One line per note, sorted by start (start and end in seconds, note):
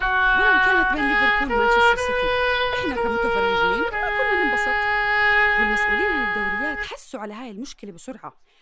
0.00 0.97 F#4
0.97 1.46 G#4
1.49 1.96 A#4
1.96 2.94 B4
2.95 3.91 A#4
3.91 6.86 G#4